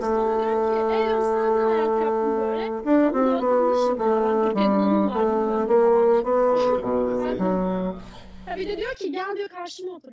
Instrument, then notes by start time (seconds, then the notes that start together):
bassoon
0.00 A3
2.84 D4
3.12 C4
3.39 B3
3.98 A3
4.53 G3
5.13 A3
5.67 A#3
6.23 B3
6.81 B2
7.38 F#3